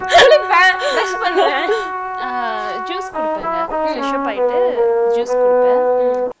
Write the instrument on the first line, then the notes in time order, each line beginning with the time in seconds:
trombone
0.00 F#4
3.13 D#4
3.42 E4
3.70 D#4
3.97 C#4
4.34 B3
4.73 A#3
5.25 B3